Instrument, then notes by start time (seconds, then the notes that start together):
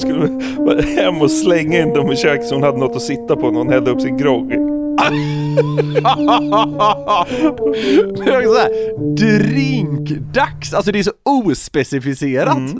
tuba
0.00 C4
0.56 D4
1.11 D#4
1.69 A#3
3.35 D#4
3.66 D4
3.92 C4
4.50 D4
5.03 D3
6.15 D4
6.72 C#4
7.29 B3
7.57 A3
7.82 G3
8.40 A3
8.97 D3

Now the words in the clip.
Skulle vara hem och slänga in dem i köket så hon hade något att sitta på när hon hällde upp sin grogg. Så här, drinkdags, alltså det är så ospecificerat.